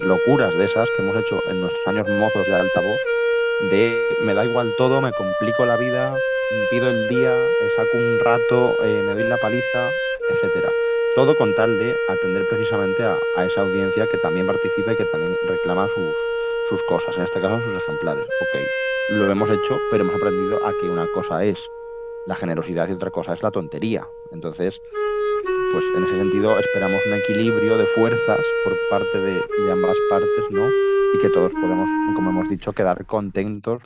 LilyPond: \new Staff \with { instrumentName = "clarinet" } { \time 4/4 \tempo 4 = 59 ais'2 c''4 ais'4~ | ais'4 d''4 c''4 ais'4~ | ais'4 c''4 ais'2~ | ais'1~ |
ais'2 c''4 gis'4~ | gis'4 ais'2.~ | ais'8 gis'8 fis'4 b'4 ais'4~ | ais'4 gis'4 g'4 dis'4 | }